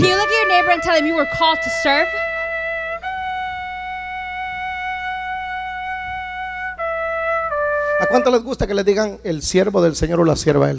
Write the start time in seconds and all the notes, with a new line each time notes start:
0.00 D5
0.75 E5
3.02 F#5
6.77 E5
7.50 D5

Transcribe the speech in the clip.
you look at your neighbor and tell him you were called to serve? ¿A cuánto les gusta que le digan el siervo del Señor o la sierva del